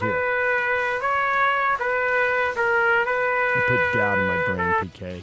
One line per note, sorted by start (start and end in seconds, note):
0.00 1.01 B4
1.01 1.77 C#5
1.79 2.55 B4
2.56 3.05 A#4
3.05 4.57 B4
4.57 4.83 A4